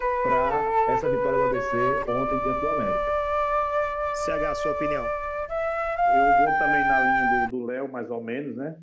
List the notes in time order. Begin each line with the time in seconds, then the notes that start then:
0.00 B4
0.50 A4
1.02 B4
1.53 C#5
2.06 D5
5.48 E5
5.96 F5
6.46 G5